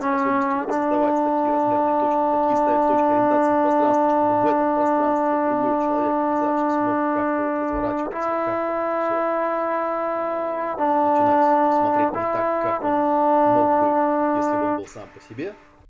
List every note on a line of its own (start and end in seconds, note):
0.00 0.67 C#4
0.69 8.11 D4
8.11 10.77 E4
10.77 12.12 D4
12.14 12.81 E4
12.81 14.83 D4